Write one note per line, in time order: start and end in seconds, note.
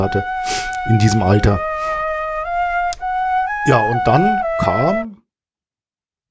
0.01 1.47 F#5
1.47 2.44 D#5
2.44 2.93 F5
2.99 3.46 F#5
3.46 3.93 G#5
3.93 4.42 F#5
4.42 5.03 E5